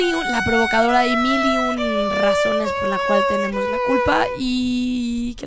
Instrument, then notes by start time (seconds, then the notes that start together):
violin
0.00 F#5
0.88 E5
1.77 D5
2.63 C#5
3.52 B4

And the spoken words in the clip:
y un, la provocadora y mil y un razones por la cual tenemos la culpa y que